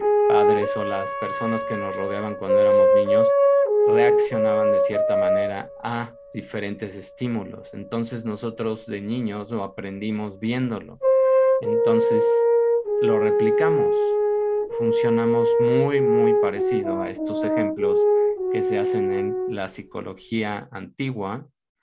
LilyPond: \new Staff \with { instrumentName = "horn" } { \time 4/4 \tempo 4 = 98 gis'4 cis''2. | c''4 cis''4 gis'4 cis''4 | dis''4 cis''2.~ | cis''1~ |
cis''2 c''4 ais'4~ | ais'4 gis'2. | ais'2 gis'4 fis'8 e'8 | dis'4 gis'4 fis'2 | }